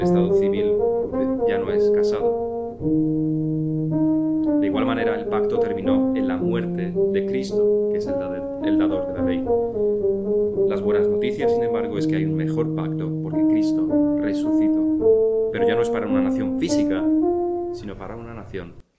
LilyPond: \new Staff \with { instrumentName = "tuba" } { \time 4/4 \tempo 4 = 108 f8 g8 gis8 ais8 c'8 ais8 gis4 | ais4 dis2 dis'4 | d'8 c'8 ais8 gis8 ais8 c'4 f8~ | f8 g4 gis4 cis'4 dis'8 |
cis'8 c'8 ais8 gis8 g8 gis8 g8 gis8~ | gis8 ais4 dis2~ dis8 | dis'4 d'4 dis'4 a4 | ais4 c'4 d'8 dis'8 f'4 | }